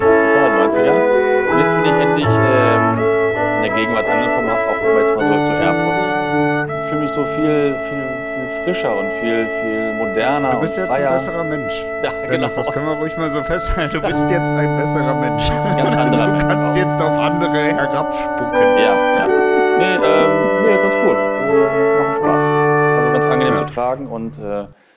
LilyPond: <<
  \new Staff \with { instrumentName = "trumpet" } { \time 4/4 \tempo 4 = 81 a'4 b'2 a'4 | e''2. fis''4~ | fis''4 e''2.~ | e''1~ |
e''2. fis''4~ | fis''1~ | fis''4 g''4 fis''4 e''4~ | e''2 d''2 | }
  \new Staff \with { instrumentName = "horn" } { \time 4/4 e'4. fis'8 gis'4 e'4 | a'1~ | a'1~ | a'1~ |
a'1~ | a'1~ | a'4 b'4 fis'4 b'4~ | b'4 a'2. | }
  \new Staff \with { instrumentName = "trombone" } { \time 4/4 cis'4 b4 e'8 d'8 cis'4~ | cis'8 d'8 e'8 d'8 e'8 cis'8 d'4~ | d'4 cis'2.~ | cis'1~ |
cis'2. d'4~ | d'1~ | d'1~ | d'4 cis'4 fis'2 | }
  \new Staff \with { instrumentName = "tuba" } { \time 4/4 a4 gis4 e4 a,4 | a8 b8 cis'8 b8 cis'8 a8 d8 e8 | fis8 d8 a2.~ | a1~ |
a2. d4~ | d2. d'4 | cis'4 b4 a4 g4~ | g4 a4 d2 | }
>>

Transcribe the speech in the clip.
total 90er. Und jetzt bin ich endlich ähm, in der Gegenwart angekommen, habe auch jetzt mal so, so AirPods. Ich fühle mich so viel, viel, viel frischer und viel, viel moderner Du bist und jetzt freier. ein besserer Mensch. Ja, Dennis, genau. das können wir ruhig mal so festhalten. Du bist jetzt ein besserer Mensch. ein ganz anderer du Mensch kannst auch. jetzt auf andere herabspucken. Ja, ja. Nee, ähm, nee ganz cool. Äh, machen Spaß. Also ganz angenehm Ja. zu tragen und äh,